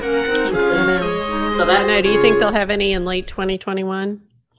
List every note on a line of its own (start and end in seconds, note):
0.00 0.25 A#3
0.00 0.25 C#4
0.00 0.50 A#4
0.00 0.52 F#5
0.26 0.51 C4
0.26 0.51 D#4
0.50 1.01 C#4
0.50 0.79 F4
0.50 0.75 G#4
0.50 1.00 F5
0.75 0.99 F#4
0.75 1.51 C#5
0.99 2.01 G#3
0.99 1.25 G#4
0.99 2.01 D#5
1.27 1.51 D#4
1.51 1.76 G#4
1.51 2.03 C5
1.76 2.01 F#4
2.01 2.51 C#3
2.01 2.51 F4
2.01 2.54 G#4
2.01 2.53 C#5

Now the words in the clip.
include. I know. So that's. I know. Do you think they'll have any in late 2021?